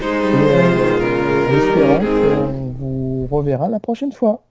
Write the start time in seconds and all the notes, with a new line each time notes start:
0.00 G#3 D#4 C5
0.22 G3
0.51 F3 F4
0.75 D#3
0.99 C#3 A#4
1.49 D#3 G3 D#4
1.76 C#4
2.00 G#2 D#3 C4 G#4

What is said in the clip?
et euh, en espérant qu'on vous reverra la prochaine fois.